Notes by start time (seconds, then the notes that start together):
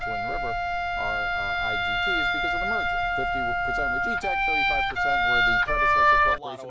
0.00 F5
4.22 G5
4.95 F5
5.66 D5